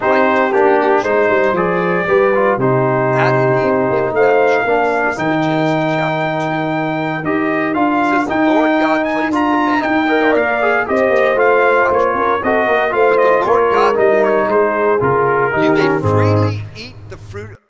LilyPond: <<
  \new Staff \with { instrumentName = "trumpet" } { \time 4/4 \tempo 4 = 116 c''4 g'4 c''4 d''4~ | d''4 c''2. | f''2 g''2~ | g''2 dis''4 f''4 |
g''4. gis''8 ais''4 g''4 | f''4 dis''4 f''4 cis''4 | dis''4 f''8 dis''8 cis''4 dis''8 cis''8 | c''4 ais'2 gis'4 | }
  \new Staff \with { instrumentName = "horn" } { \time 4/4 g'2 c''2 | b'4 g'2. | c''4 ais'2.~ | ais'1~ |
ais'2.~ ais'8 dis''8 | d''4 c''2~ c''8 ais'8 | a'8 ais'8 c''4 ais'2 | gis'2 g'4 dis'4 | }
  \new Staff \with { instrumentName = "trombone" } { \time 4/4 dis'4 d'4 dis'4 gis'4 | g'8 f'8 dis'2.~ | dis'4 d'4 dis'2~ | dis'2 g'4 f'4 |
dis'2 f'4 dis'8 ais'8~ | ais'8 gis'8 g'4 f'2 | fis'4 f'2 dis'4~ | dis'4 f'4 dis'8 cis'8 c'4 | }
  \new Staff \with { instrumentName = "tuba" } { \time 4/4 c'4 ais4 gis8 g8 f4 | g4 c2 c'8 ais8 | a4 ais4 dis2~ | dis2 dis'4 d'4 |
dis'2 d'4 dis'4 | ais4 c'8 ais8 a4 ais8 cis'8 | c'8 ais8 a4 ais8 gis8 g4 | gis4 cis4 dis4 gis,4 | }
>>